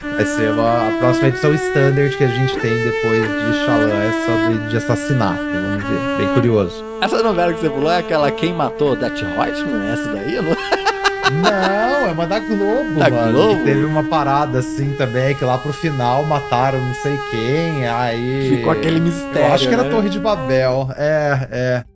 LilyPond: \new Staff \with { instrumentName = "cello" } { \time 4/4 \tempo 4 = 93 d'4 e'4 fis'4 g'4 | a'4 d'4 e'4 d'4~ | d'4 cis'4 a2~ | a4.~ a16 d'2 g'16~ |
g'4.~ g'16 f'4 dis'4~ dis'16~ | dis'2. gis'4~ | gis'1~ | gis'4 cis'2~ cis'8 c'8 | }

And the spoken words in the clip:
Vai ser uma, a próxima edição standard que a gente tem depois de Shalan, essa de, de, assassinato. Vamos ver. Bem curioso. Essa novela que você falou é aquela Quem Matou Death Reutemann? Essa daí? Eu não... Não, é uma da Globo, da mano. Globo? Que teve uma parada assim também, que lá pro final mataram não sei quem, aí... Ficou aquele mistério, Eu acho que era né? Torre de Babel, é, é.